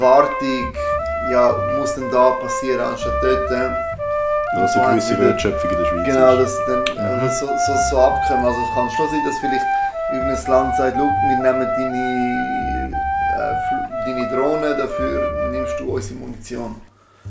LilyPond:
\new Staff \with { instrumentName = "flute" } { \time 4/4 \tempo 4 = 121 c''4. d''8 e''4 d''4 | c''2 d''4 e''4 | d''4 f''4 e''4 d''4 | e''4 d''4 e''4 f''4 |
g''4 a''2 g''4 | e''4 fis''4 g''4 e''4 | fis''2 g''4 fis''4 | e''2 d''2 | }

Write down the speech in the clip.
Wartung ja, muss dann da passieren anstatt dort. äh, Ja, dass so eine haben gewisse Wertschöpfung in der Schweiz Genau, ist. das dann also so, so, so abkommen. Also es kann schon sein, dass vielleicht irgendein Land sagt, «Schau, wir nehmen deine, äh, deine Drohne, dafür nimmst du unsere Munition.